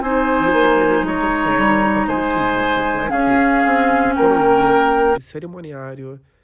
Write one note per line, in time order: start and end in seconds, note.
0.00 0.52 C4
0.00 3.08 D#4
0.00 1.06 C5
0.00 1.04 G#5
0.52 1.02 A#3
1.02 1.54 G#3
1.02 2.07 C#5
1.02 2.08 A#5
1.58 2.06 G3
2.06 3.10 G#3
2.06 3.10 C5
2.06 3.10 G#5
3.08 5.14 C#4
3.08 3.63 C#4
3.08 4.14 G#4
3.08 4.13 F5
3.66 4.16 C4
4.14 5.18 A#3
4.14 5.18 A#4
4.14 5.17 G5